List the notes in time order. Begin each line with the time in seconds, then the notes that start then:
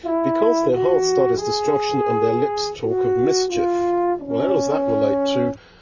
0.03 E4
0.72 F#4
1.37 G#4
2.82 F#4
3.49 F4
4.19 C#4